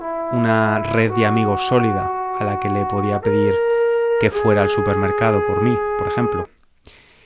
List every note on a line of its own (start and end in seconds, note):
0.00 1.07 E4
1.08 3.22 F#4
3.22 4.30 A#4
4.31 6.45 G#4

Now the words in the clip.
una red de amigos sólida a la que le podía pedir que fuera al supermercado por mí, por ejemplo.